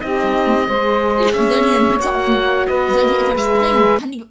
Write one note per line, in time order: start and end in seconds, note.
0.00 0.68 C4
0.00 0.67 D#4
0.00 0.67 G4
0.00 1.32 D#5
0.67 1.33 G#3
0.67 2.00 G#4
0.67 1.33 C5
1.32 1.99 C#4
1.32 2.67 C#5
1.32 1.99 E5
1.99 2.66 A#3
1.99 3.33 F#4
1.99 2.67 F#5
2.67 3.01 B3
2.67 3.99 B4
2.67 3.33 D#5
3.01 3.34 A#3
3.33 3.99 G#3
3.33 3.99 G#4
3.33 3.99 E5